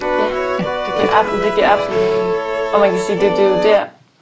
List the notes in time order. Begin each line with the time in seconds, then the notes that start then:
0.00 B3 D4 F#4 B4
0.30 E4 C#5
0.61 F#4 B4 D5
0.94 A3
1.23 G#3 E4 E5
1.59 D5
1.88 A3 A4 C#5
3.16 B3 D4 D5
3.48 G#4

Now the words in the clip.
Ja, Ja, det giver, ab- det giver absolut mening. Og man kan sige, det, det er jo der,